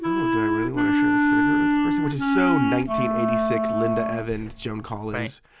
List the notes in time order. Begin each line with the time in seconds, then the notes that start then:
0.00 E4
0.73 D4
2.16 C#4
2.86 A3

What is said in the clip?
oh, do I really want to share a cigarette with this person? Which is so 1986. Linda Evans, Joan Collins.